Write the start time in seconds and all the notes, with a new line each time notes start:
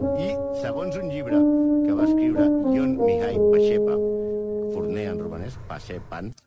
0.00 C#4
1.29 D4
1.98 D#4
2.35 D4
2.63 C4
2.98 A#3
3.33 G#3